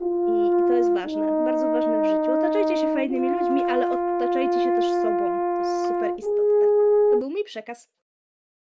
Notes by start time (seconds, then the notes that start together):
0.00 F4
1.03 D#4
3.08 F4
6.22 G#4